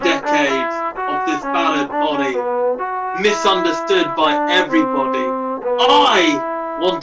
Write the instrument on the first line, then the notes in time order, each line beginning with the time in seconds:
trombone
0.00 C#4
0.23 D4
0.48 E4
0.96 F#4
1.41 C#4
1.91 D4
2.11 C#4
2.32 B3
2.78 F#4
3.26 E4
4.23 D4
4.67 C4
5.62 B3
6.09 E4